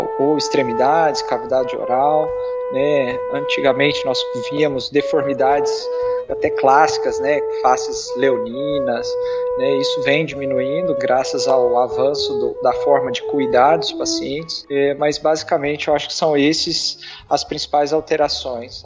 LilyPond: \new Staff \with { instrumentName = "horn" } { \time 4/4 \tempo 4 = 134 a'2.~ a'8 b'8 | c''8 b'2.~ b'8~ | b'2. cis''4 | a'4 b'4 a'2~ |
a'2 b'4 cis''4 | b'2. cis''4~ | cis''4 b'4. a'8 gis'4 | b'4. a'4 gis'8 e'4 | }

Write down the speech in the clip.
ou extremidades, cavidade oral, né? Antigamente nós víamos deformidades até clássicas, né? Faces leoninas, né? Isso vem diminuindo graças ao avanço do, da forma de cuidar dos pacientes, é, mas basicamente eu acho que são esses as principais alterações.